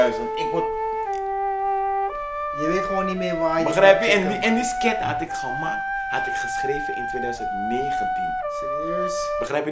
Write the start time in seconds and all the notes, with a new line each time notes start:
0.00 A4
1.05 G4
2.09 D5
3.15 E5
4.21 F#5
5.28 G5
7.37 F#5
8.42 D5